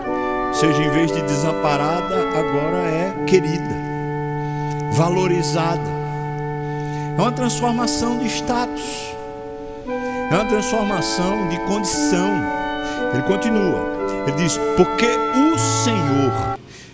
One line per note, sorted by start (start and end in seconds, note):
0.00 0.55 B3
0.00 2.11 D4
0.00 1.03 F#4
0.00 1.06 D5
0.55 1.04 A3
1.04 2.07 G3
1.04 2.09 B4
1.04 3.15 E5
2.09 3.12 A3
2.09 3.13 C#4
2.09 9.85 A4
3.13 7.76 D3
3.13 10.89 D4
3.13 9.87 F#5
7.76 8.80 D4
8.83 9.84 C#4
9.84 10.86 B3
9.84 10.88 B4
9.84 11.91 G5
10.86 11.90 C#4
10.86 11.92 E4
10.86 12.95 A4
11.91 12.43 D4
11.91 15.53 D4
11.91 13.98 F#5
12.43 12.95 C#4
12.97 13.47 B3
12.97 14.52 B4
13.47 13.97 A3
13.97 14.48 G3
13.97 16.56 E5
14.52 15.53 A3
14.52 16.05 A4
15.53 16.56 A2
15.53 16.56 C#4
16.05 16.56 G4